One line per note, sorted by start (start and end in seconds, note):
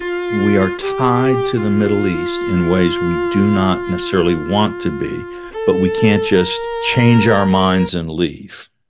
0.00 0.79 F4
0.81 1.56 G4
1.56 5.51 F4
5.53 6.32 A4
6.32 7.89 A#4